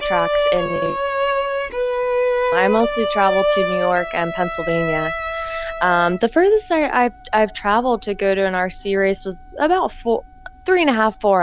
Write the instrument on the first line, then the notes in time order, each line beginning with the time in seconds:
violin
0.00 D5
0.57 C#5
1.71 B4
2.79 D5
3.95 E5
6.21 F#5